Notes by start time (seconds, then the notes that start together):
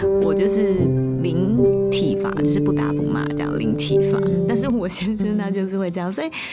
0.00 G3
0.78 C3
1.56 G3
2.34 D3
3.88 G3